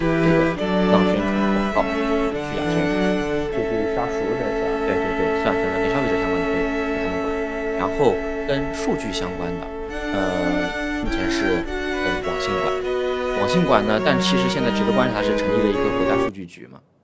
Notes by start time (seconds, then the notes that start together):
0.00 E3 E4 G4 B4
0.55 F#3 D4 A4 D5
1.15 G3 B4 E5
1.72 A3 C#4 A4
2.32 D3 D4 F#5
2.64 E3
2.89 F#3
3.19 D3
3.51 A3 C#4 E5
9.88 D4 F#5
11.04 C#4 E4 G5
11.64 D4 F#4 F#5
11.92 B4
12.22 A#3 C#5 E5
12.82 B3 B4 D#5
13.96 F#3 A#4 C#5
14.55 G3 D#4 D#5
15.14 G#3 B4
15.44 G#2 G#4
15.72 A#2 C#4 C#5
16.04 G4